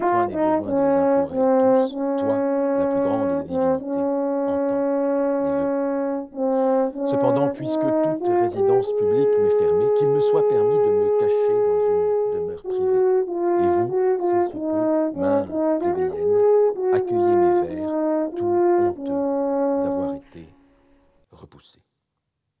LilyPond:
\new Staff \with { instrumentName = "horn" } { \time 4/4 \tempo 4 = 95 f'8 dis'8 cis'4 c'4 cis'4~ | cis'4. c'8 cis'2~ | cis'2 c'4 cis'4 | dis'4 f'8 g'8 gis'2~ |
gis'1 | fis'4 f'4 fis'8 f'8 dis'4 | cis'8 dis'8 f'16 fis'16 gis'4 fis'8 f'4 | dis'4 f'4 cis'2 | }